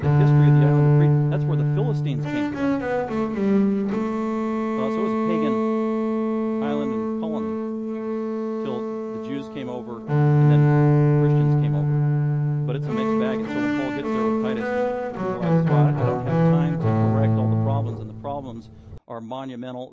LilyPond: \new Staff \with { instrumentName = "double bass" } { \time 4/4 \tempo 4 = 107 d1 | d'8 cis'8 b8 a8 g4 a4~ | a1~ | a1~ |
a2 d2~ | d2. a4 | d'4 a4 b4 fis8 e8 | d8 b,8 e4 a,2 | }